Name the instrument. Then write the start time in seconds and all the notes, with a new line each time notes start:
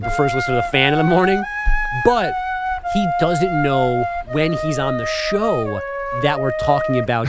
flute
0.02 F5
0.71 F#5
1.42 G#5
2.09 F#5
2.82 F5
4.26 D#5
5.65 C#5
6.34 D#5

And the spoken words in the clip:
prefers to listen to the fan in the morning. But he doesn't know when he's on the show that we're talking about